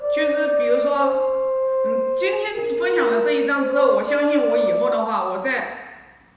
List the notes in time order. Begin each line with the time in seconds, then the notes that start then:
0.00 D5
0.98 C5
2.53 A#4
3.54 C5
4.04 D5